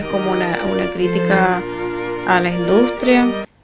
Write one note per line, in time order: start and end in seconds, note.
0.00 0.49 D#3
0.00 0.48 G4
0.00 0.96 A#4
0.00 0.49 D#5
0.48 1.01 A#3
0.48 1.22 F4
0.48 0.99 D5
1.00 1.48 F3
1.00 1.46 A4
1.00 1.49 C5
1.23 1.48 D#4
1.46 2.47 A#2
1.46 2.47 D4
1.46 2.45 F4
1.46 2.48 A#4
2.47 2.97 A#3
2.47 2.96 F4
2.47 3.45 A#4
2.47 2.98 D5
2.96 3.23 A3
2.96 3.45 G4
2.96 3.45 D#5
3.23 3.45 G3